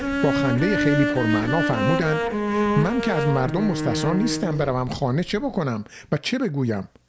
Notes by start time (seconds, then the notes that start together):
0.00 C#4
0.58 D4
1.16 D#4
1.45 D4
1.73 C4
2.02 A#3
2.31 G#3
2.86 A#3
3.45 D#3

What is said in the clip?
با خنده خیلی پرمعنا فرمودند من که از مردم مستثنا نیستم بروم خانه چه بکنم و چه بگویم؟